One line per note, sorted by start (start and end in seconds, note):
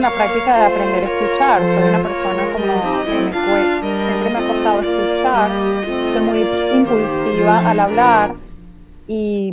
0.00 0.53 A#3
0.00 0.53 C#5
0.00 0.50 F5
0.07 0.55 A#3
0.53 1.05 A3
0.53 2.55 F4
0.53 1.03 C5
0.53 1.05 C5
1.05 1.55 A#3
1.05 1.55 A#4
1.05 1.55 C#5
1.55 2.05 F3
1.55 2.07 A4
1.55 2.03 C5
2.03 2.31 A#3
2.03 2.83 A#4
2.03 2.53 C#5
2.32 2.57 G#3
2.57 2.82 G3
2.57 2.81 G4
2.57 3.31 D#5
2.81 3.06 C4
2.81 3.06 D#4
2.81 3.05 G4
3.05 3.31 A3
3.05 3.30 C4
3.05 3.31 E4
3.30 4.31 D4
3.30 3.81 D4
3.30 3.82 F4
3.30 3.82 F5
3.81 4.31 G3
3.81 4.32 A#4
3.81 4.81 D#5
4.31 4.81 A3
4.31 4.82 C4
4.31 5.34 F4
4.81 5.83 A#3
4.81 5.32 A#3
4.81 5.32 D5
5.32 5.82 G3
5.32 5.83 G4
5.32 6.33 D#5
5.83 6.35 A3
5.83 6.34 C4
5.83 6.84 F4
6.33 7.35 A#3
6.33 6.84 A#3
6.33 6.84 D5
6.84 7.33 D#3
6.84 7.36 G4
6.84 7.85 C5
7.33 7.83 F3
7.33 7.85 A3
7.33 7.60 F4
7.60 7.86 D#4
7.85 8.38 A#2
7.85 8.36 F3
7.85 8.39 D4
7.85 8.36 A#4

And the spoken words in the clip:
la práctica de aprender a escuchar. Soy una persona como que me siempre me ha costado escuchar soy muy impulsiva al hablar y